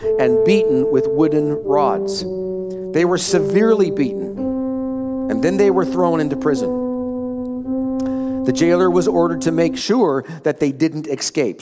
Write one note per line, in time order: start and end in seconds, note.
0.00 1.63 A3
1.63 2.18 G3
2.18 3.27 F#3
3.27 4.36 G3
4.37 6.55 C4
6.55 7.64 B3
7.64 9.81 C4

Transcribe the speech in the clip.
and beaten with wooden rods. They were severely beaten, and then they were thrown into prison. The jailer was ordered to make sure that they didn't escape.